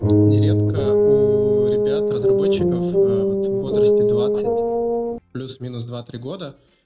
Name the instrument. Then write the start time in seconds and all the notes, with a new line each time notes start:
tuba
0.01 G#2
0.75 G#3
2.21 G3
2.58 F3
2.92 G3
3.70 G#3
4.43 A#3